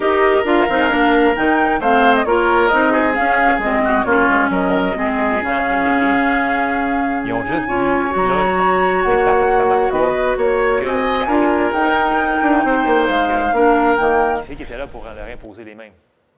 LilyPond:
<<
  \new Staff \with { instrumentName = "flute" } { \time 4/4 \tempo 4 = 133 dis''4 f''2 g''4 | f''8. dis''16 cis''4 dis''4 f''4 | dis''4 cis''4 dis''2 | f''1 |
gis''2 ais''2 | fis''2 dis''4 cis''4 | gis''2 g''2~ | g''4 f''2 g''4 | }
  \new Staff \with { instrumentName = "oboe" } { \time 4/4 ais'1 | c''4 ais'4. gis'4.~ | gis'8 fis'8 f'4 ais'4 gis'4~ | gis'1~ |
gis'4 cis''2.~ | cis''2 b'4 cis''4 | dis''4 ais'2. | c''2 ais'2 | }
  \new Staff \with { instrumentName = "clarinet" } { \time 4/4 g'4 f'8 dis'8 d'4 dis'4 | c'4 f'4 dis'4 cis'4 | c'4 cis'2 c'4 | cis'1~ |
cis'8 dis'8 f'4 fis'2~ | fis'1~ | fis'4 f'4 dis'2~ | dis'2 d'4 ais4 | }
  \new Staff \with { instrumentName = "bassoon" } { \time 4/4 dis'4 d'8 c'8 ais4 dis4 | a4 ais4 c'4 cis'4 | gis4 ais8 gis8 fis4 gis4 | cis1~ |
cis4 cis'4 fis2 | ais2 b4 ais4 | c'4 d'4 dis'4. d'8 | c'8 ais8 gis4 ais4 dis4 | }
>>